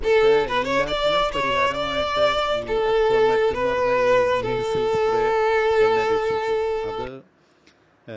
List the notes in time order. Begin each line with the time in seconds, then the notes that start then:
0.03 A4
0.48 B4
0.64 C#5
0.87 D5
1.32 C#5
1.74 D5
2.67 A4
3.54 B4
4.42 A4